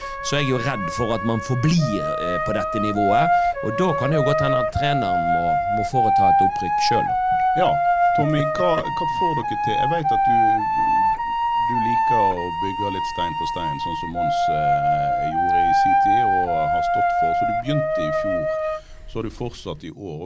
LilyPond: \new Staff \with { instrumentName = "flute" } { \time 4/4 \tempo 4 = 102 cis''2. dis''4~ | dis''4 f''4 cis''4 dis''4 | f''2 g''4 gis''4 | fis''4 f''4 dis''4 ais''4 |
gis''4 g''4 a''4 ais''4 | a''4 ais''2. | f''2 g''2 | f''2 dis''2 | }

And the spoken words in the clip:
så er jeg jo redd for at man forblir eh, på dette nivået. Og da kan det jo godt hende at treneren må, må foreta et opprykk sjøl, da. Ja, Tommy, hva, hva, får dere til? Jeg vet at du du liker å bygge litt stein på stein, sånn som Mons eh, gjorde i sin tid og har stått for. Så du begynte i fjor, så har du fortsatt i år.